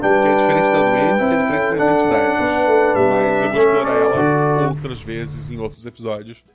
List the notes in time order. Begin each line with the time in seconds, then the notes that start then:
0.00 G3 D4 B4 G5
1.18 C4 E4
1.49 C#4 A4
1.78 D4 F#5
2.07 C#4
2.38 B3 B4
2.66 A3
2.94 G3 E5
3.54 A3 C#4 A4
3.83 D5
4.14 D3 F#4